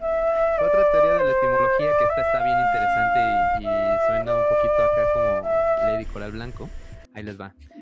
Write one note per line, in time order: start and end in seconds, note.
0.00 0.57 E5
0.57 1.18 D5
1.18 1.79 C5
1.79 2.09 D5
2.09 2.39 E5
2.39 3.60 F5
3.63 4.24 E5
4.25 5.42 D5
5.42 6.02 E5